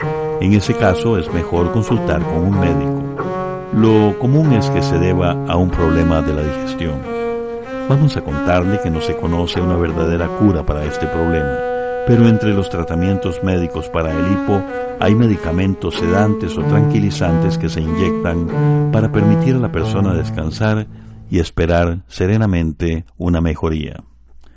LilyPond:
\new Staff \with { instrumentName = "double bass" } { \time 4/4 \tempo 4 = 94 dis4 ais4 gis8 fis8 f8 dis8 | cis4 fis4 gis4 cis4~ | cis4 cis'4 c'4 ais4 | c'4 cis'8 b8 ais8 gis8 fis8 f8 |
fis4 b2.~ | b2 cis'4 b8 a8 | gis4 a4 d4 e4 | a4 d4 e4 a,4 | }